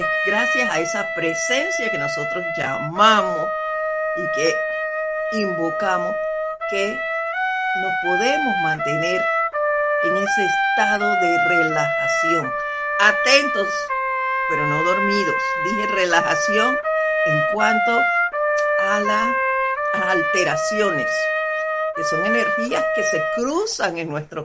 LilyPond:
\new Staff \with { instrumentName = "trumpet" } { \time 4/4 \tempo 4 = 82 dis''4 e''2. | dis''1~ | dis''4 e''4 fis''4 g''4 | e''4 d''4 g''4 f''4 |
e''4 d''2 c''4~ | c''2 d''4 dis''4 | f''4 d''4 c''4 d''4 | dis''2 d''4 dis''4 | }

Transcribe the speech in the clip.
es gracias a esa presencia que nosotros llamamos y que invocamos que nos podemos mantener en ese estado de relajación, atentos, pero no dormidos. Dije relajación en cuanto a las alteraciones, que son energías que se cruzan en nuestro